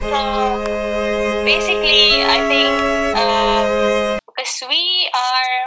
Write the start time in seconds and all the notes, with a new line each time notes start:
0.00 G#3 G#4 C5 D#5
2.09 C#4 C#5 E5
3.12 G#3 C5 D#5